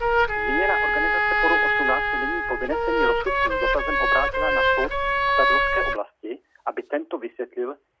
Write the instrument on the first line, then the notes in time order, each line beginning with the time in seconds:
oboe
0.00 A#4
0.28 G#4
2.70 A#4
3.25 C#5
3.49 C5
3.77 C#5
4.33 C5
4.89 C#5